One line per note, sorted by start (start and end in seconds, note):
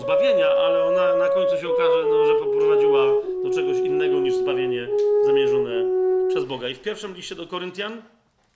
0.00 1.62 C#5
1.64 2.02 B4
2.02 2.41 A4
2.41 3.22 G#4
3.24 4.86 F#4
4.86 5.67 G#4
5.67 6.48 F#4